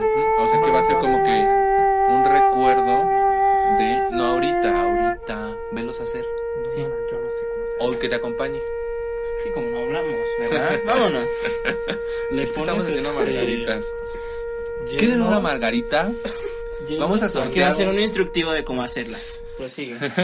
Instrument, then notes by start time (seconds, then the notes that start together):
flute
0.00 A4
1.03 G4
4.11 F4
5.14 A#4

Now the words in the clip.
O sea que va a ser como que Margarita. un recuerdo no. de, no ahorita, ahorita, velos hacer. No, Sí. yo no sé cómo se O que te acompañe. Sí, como no hablamos, ¿verdad? Vámonos. Le Es que estamos haciendo este, margaritas. ¿Quieren una margarita? Vamos a sortear. ser un instructivo de cómo hacerlas. Prosigue.